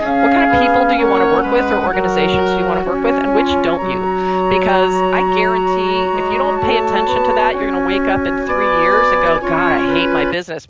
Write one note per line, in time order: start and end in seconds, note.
0.00 0.47 C#4
0.00 1.90 C#4
0.00 0.94 G#4
0.00 0.98 F5
0.49 0.96 B3
0.96 1.43 A#3
0.96 1.42 C#5
0.96 2.86 F#5
1.42 1.90 G#3
1.42 1.89 B4
1.90 2.85 F#3
1.90 3.30 F#4
1.90 2.83 A#4
2.83 3.78 C#4
2.83 8.46 C#5
2.83 3.77 G#5
3.30 3.77 F4
3.77 6.12 F#3
3.77 9.41 F#4
3.77 6.56 A#5
6.12 6.59 G#3
6.56 7.05 A3
6.56 7.50 A5
7.05 7.52 B3
7.52 8.46 C#4
7.52 10.33 G#5
8.46 9.40 B3
8.46 9.41 D5
9.41 10.34 C#4
9.41 10.34 F4
9.41 9.88 C#5
9.88 10.34 B4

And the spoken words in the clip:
What kind of people do you want to work with or organizations do you want to work with and which don't you? Because I guarantee if you don't pay attention to that, you're going to wake up in 3 years and go, "God, I hate my business.